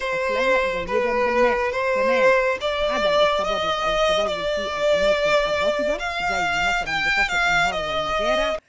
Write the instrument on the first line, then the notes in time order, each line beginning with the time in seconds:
violin
0.00 C5
0.86 B4
1.72 C5
2.60 D5
3.44 D#5
4.27 D5
5.99 F5
6.86 G5
7.29 F5
7.71 D#5